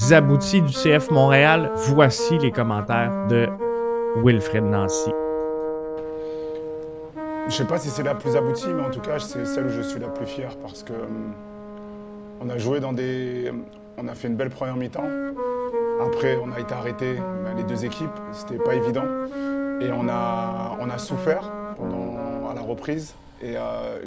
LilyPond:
\new Staff \with { instrumentName = "bassoon" } { \time 4/4 \tempo 4 = 84 g4 c'8 ais8 a4 ais8 gis8 | g4 ais4 dis2~ | dis2 dis'4 gis8 ais8 | c'8 gis8 cis'4 cis4 gis4~ |
gis1~ | gis4 cis'8 b8 ais4 gis4 | fis4 gis4 ais8 c'8 cis'4 | fis4 gis8 fis8 gis8 fis,8 cis4 | }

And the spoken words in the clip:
abouti du CF Montréal? Voici les commentaires de Wilfred Nancy. Je ne sais pas si c'est la plus aboutie, mais en tout cas, c'est celle où je suis la plus fier parce que hum, on a joué dans des. On a fait une belle première mi-temps. Après, on a été arrêté, ben, les deux équipes. C'était pas évident. Et on a, on a souffert pendant, à la reprise. Et euh,